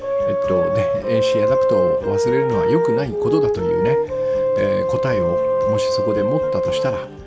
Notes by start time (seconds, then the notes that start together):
0.00 C#5
1.02 C5
2.03 A#4
3.09 G#4
3.57 A#4
4.08 C5